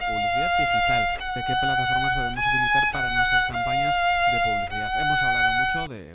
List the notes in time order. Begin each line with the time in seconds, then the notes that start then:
0.00 F5
1.19 F#5
2.35 G#5
2.93 F#5
3.53 F5
4.70 F#5